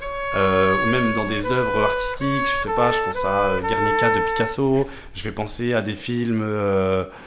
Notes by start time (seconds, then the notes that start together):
0.00 C#5
1.43 B4
2.19 C#5
2.66 A4
3.14 B4
3.62 A4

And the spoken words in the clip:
euh, ou même dans des œuvres artistiques, je sais pas, je pense à euh, Guernica de Picasso, je vais penser à des films, euh,